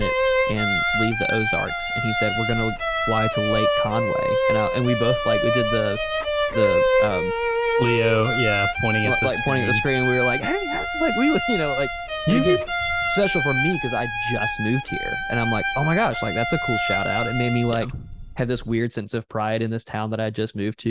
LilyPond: \new Staff \with { instrumentName = "violin" } { \time 4/4 \tempo 4 = 108 c''4 f''4 g''4 f''4~ | f''4 e''4 d''4 c''4~ | c''8. d''2 dis''8 d''8 c''16~ | c''8. ais'2 f''4 g''16~ |
g''8. gis''4 g''4 f''4~ f''16~ | f''4.~ f''16 dis''4 f''4 g''16~ | g''8. gis''2 g''4~ g''16~ | g''4 f''2. | }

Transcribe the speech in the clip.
it and leave the Ozarks, and he said we're gonna fly to Lake Conway, and I, and we both like we did the the um Leo, yeah, pointing at like the pointing at the screen, we were like hey, hey, like we you know like You it special for me because I just moved here and I'm like, oh my gosh, like that's a cool shout out. It made me like have this weird sense of pride in this town that I just moved to.